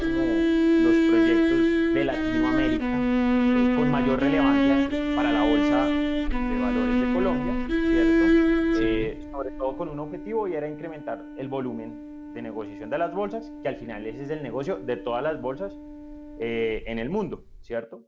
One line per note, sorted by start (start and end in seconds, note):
0.00 2.09 E4
2.10 2.80 D#4
2.80 4.19 B3
4.19 4.89 C#4
4.90 6.29 D4
6.31 7.69 B3
7.69 9.05 E4
9.05 16.73 D4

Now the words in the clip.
como los proyectos de Latinoamérica eh, con mayor relevancia para la Bolsa de Valores de Colombia, ¿cierto? Eh, sobre todo con un objetivo y era incrementar el volumen de negociación de las bolsas, que al final ese es el negocio de todas las bolsas eh, en el mundo, ¿cierto?